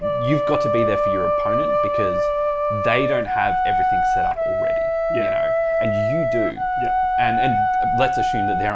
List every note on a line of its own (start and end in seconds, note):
0.00 3.24 D5
3.24 4.33 F#5
4.34 6.53 E5
6.53 8.70 F#5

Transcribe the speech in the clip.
you've got to be there for your opponent because they don't have everything set up already. Yeah. You know, and you do. Yeah. And and let's assume that their